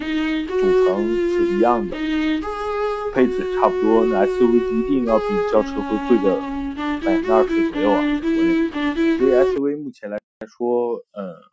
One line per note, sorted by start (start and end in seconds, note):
0.00 0.47 D#4
0.49 0.93 F#4
0.93 1.90 F4
1.93 2.41 D#4
2.41 3.14 G#4
3.15 5.07 F#4
5.07 5.55 G#4
5.55 6.76 C#4
6.76 7.00 D4
7.02 7.23 E4
7.23 7.47 F#4
7.48 7.72 E4
7.73 8.22 D4
8.22 8.70 E4
8.73 8.95 D4
8.95 9.18 E4
9.18 9.55 F#4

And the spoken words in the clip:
组成是一样的，配置差不多，那 SUV 一定要比轿车会贵个 百分之二十左右啊，在国内，所以 SUV 目前来说，嗯，